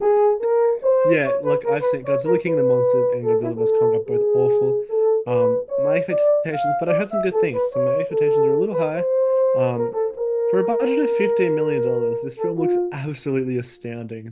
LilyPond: \new Staff \with { instrumentName = "horn" } { \time 4/4 \tempo 4 = 148 gis'4 ais'4 c''4 cis''8 b'8 | ais'8 b'8 cis''8 ais'8 b'2 | a'8 e'16 a'4~ a'16 gis'2 | a'4 b'4 cis''4 d''4 |
f''4 d''8 e''8 a'8 b'8 cis''4 | a'4. b'8 c''2 | ais'8 a'8 ais'2.~ | ais'2~ ais'8 a'8 f'4 | }